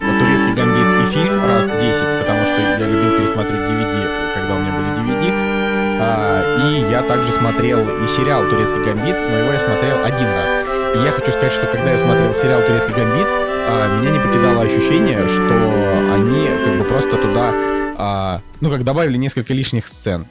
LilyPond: <<
  \new Staff \with { instrumentName = "oboe" } { \time 4/4 \tempo 4 = 107 a'4 d''4 a'16 e''8. fis''4 | g''4 e''4 fis''2~ | fis''4 g''2 f''4 | e''2 d''2 |
fis''2 g''4 e''4 | f''4 g''4 f''4 d''4 | e''4 d''4 c''4 d''4 | b'4 c''4 b'4 a'4 | }
  \new Staff \with { instrumentName = "clarinet" } { \time 4/4 e'4 a'4 b'8 cis''8 d''4~ | d''4 a'2.~ | a'4 ais'2 a'4~ | a'1 |
d''2. c''4~ | c''2. d''4~ | d''8 c''4 b'8 g'4 a'4 | g'4. fis'8 g'2 | }
  \new Staff \with { instrumentName = "viola" } { \time 4/4 cis'4 d'4 g'4 a'4 | d'4 e'4 d'2~ | d'1 | cis'2 fis'2 |
a'2 g'2 | a'4 g'4 a'4 g'4~ | g'4. f'8 e'4 d'4~ | d'4 c'4 d'2 | }
  \new Staff \with { instrumentName = "cello" } { \time 4/4 g4 fis4 g4 d4 | b4 cis'4 d'2 | d4 g2 d4 | a2 d2 |
d'4 c'4 b4 c'8 b8 | a4 e4 a4 b4 | c'4 g4 c4 fis4 | g4 a4 b8 c'8 d'4 | }
>>